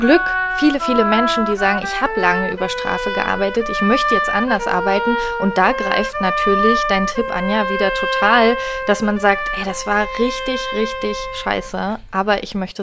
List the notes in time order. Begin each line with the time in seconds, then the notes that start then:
0.00 F#4
0.79 E4
1.56 F#4
1.81 G4
2.03 A4
2.57 B4
3.59 D5
4.46 C5
4.58 A#4
5.62 C5
6.12 D5
7.14 C5
9.14 D5
9.67 C5